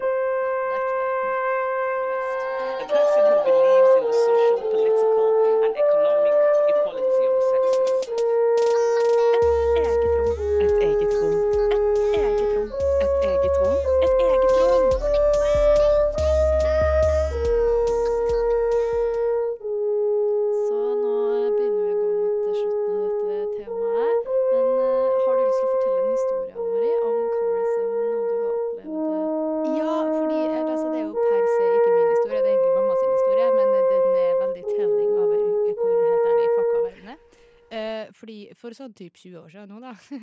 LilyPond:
\new Staff \with { instrumentName = "horn" } { \time 4/4 \tempo 4 = 52 c''2~ c''8 d''8 c''8 ais'8 | a'4 d''4 c''4 ais'4~ | ais'4 gis'2 cis''4 | c''4 d''4 dis''4 ais'4~ |
ais'4 gis'2.~ | gis'8 ais'8 c''2 ais'4~ | ais'4 dis'2 ais'4 | c''2 gis'4 ais'4 | }